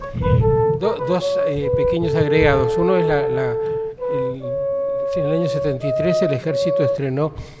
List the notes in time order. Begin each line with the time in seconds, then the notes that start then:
0.00 C#5
0.20 B4
0.40 A4
0.81 A#4
0.98 B4
1.19 C#5
1.61 B4
2.00 A4
3.97 B4
4.40 C#5
5.80 D#5
6.43 C#5